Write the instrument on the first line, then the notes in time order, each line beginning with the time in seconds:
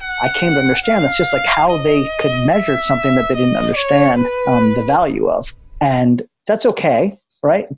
violin
0.00 F#5
0.83 F5
1.68 D#5
2.52 E5
3.34 D#5
3.74 C#5
4.16 B4